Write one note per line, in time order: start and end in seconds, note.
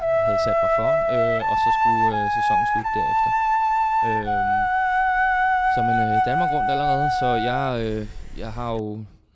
0.00 1.39 E5
1.39 2.10 A5
2.11 2.81 G#5
2.83 4.23 A5
4.23 7.76 F#5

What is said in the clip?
havde sat mig for. Øh, og så skulle øh, sæsonen slutte derefter. Øhm, så men øh, Danmark rundt allerede, så jeg, øh, jeg har jo